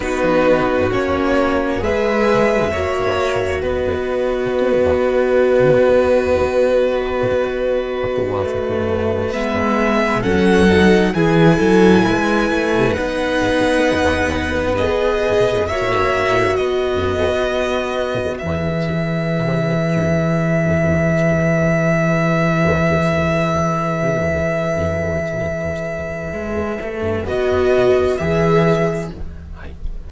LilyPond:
<<
  \new Staff \with { instrumentName = "violin" } { \time 4/4 \tempo 4 = 66 b'4 cis''4 e''2 | dis''1~ | dis''2~ dis''16 e''4 fis''8.~ | fis''16 gis''2 fis''4.~ fis''16~ |
fis''16 dis''4 e''4 dis''4.~ dis''16~ | dis''16 e''2.~ e''8.~ | e''1~ | e''2 dis''4 e''4 | }
  \new Staff \with { instrumentName = "violin" } { \time 4/4 fis'2 b'4 cis''4 | b'1~ | b'2.~ b'16 a'8.~ | a'16 gis'8 a'8 b'2~ b'8.~ |
b'4~ b'16 cis''4 b'4.~ b'16~ | b'1~ | b'1~ | b'1 | }
  \new Staff \with { instrumentName = "viola" } { \time 4/4 dis'4 cis'4 gis'4 fis'4~ | fis'1~ | fis'2~ fis'16 b4 cis'8 dis'16~ | dis'16 e'2 dis'4.~ dis'16~ |
dis'16 gis'4 fis'2~ fis'8.~ | fis'16 gis'2.~ gis'8.~ | gis'1~ | gis'2 fis'4 gis'4 | }
  \new Staff \with { instrumentName = "cello" } { \time 4/4 b4 ais4 gis4 ais4 | b1~ | b4~ b16 a4 gis4 fis8.~ | fis16 e8 fis8 gis8 a8 b4.~ b16~ |
b4~ b16 ais4 b4.~ b16~ | b16 e2.~ e8.~ | e1~ | e4 gis8 a8 b4 e4 | }
>>